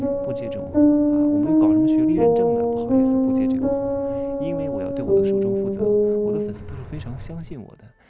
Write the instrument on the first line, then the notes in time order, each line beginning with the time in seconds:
tuba
0.00 C#4
0.74 D4
1.44 D#4
2.17 A#3
2.88 C4
3.61 C#4
5.07 G3
5.78 G#3